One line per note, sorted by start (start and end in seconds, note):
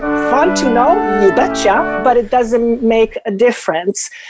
0.00 0.43 D3
0.00 1.27 D4
0.00 0.41 F#4
0.00 0.39 D5
0.39 0.85 G3
0.39 0.83 B4
0.39 0.60 E5
0.61 0.72 F#5
0.75 0.85 G5
0.85 1.27 A3
0.85 1.49 A4
0.85 1.27 F#5
1.27 1.69 A2
1.27 1.69 C#4
1.27 1.69 E5
1.49 1.70 G4
1.69 2.15 D3
1.69 2.11 A3
1.69 2.13 F#4
1.69 2.14 D5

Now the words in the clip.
fun to know you betcha but it doesn't make a difference